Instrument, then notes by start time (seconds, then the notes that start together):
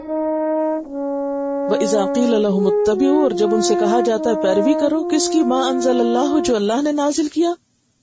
horn
0.00 D#4
0.83 C#4
2.48 G#4
2.90 F#4
3.29 F4
4.10 D#4
4.92 F4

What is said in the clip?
وہ ازاقیل الحم متبی اور جب ان سے کہا جاتا ہے پیروی کرو، کس کی ماں انزل اللہ جو اللہ نے نازل کیا؟